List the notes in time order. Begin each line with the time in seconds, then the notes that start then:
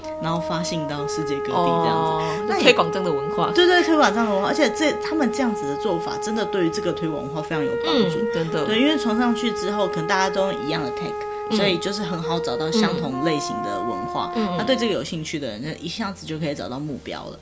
0.00 D#4
0.96 G#4
7.50 A#4
8.45 G#4
12.20 A#4
13.10 F4